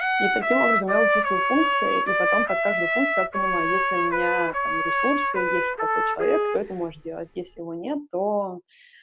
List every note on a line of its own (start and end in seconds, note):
0.00 0.41 F#5
0.41 0.83 E5
0.87 1.24 D5
1.24 2.06 C#5
2.06 2.47 D5
2.48 3.30 E5
3.33 4.11 C#5
4.11 4.52 B4
4.53 5.34 C#5
5.34 5.76 B4
5.78 6.19 A4
6.19 6.60 G#4